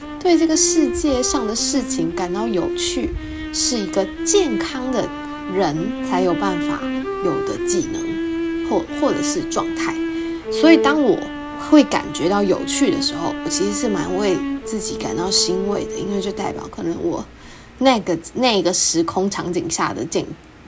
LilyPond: \new Staff \with { instrumentName = "viola" } { \time 4/4 \tempo 4 = 115 d'8 dis'8 f'4 g'4 c'4 | f'2 dis'2 | e'4 d'2 c'4 | d'4 c'8 g'4 f'8 e'4~ |
e'4 d'4 e'2 | a4 d'2. | cis'4 d'2 cis'4 | a1 | }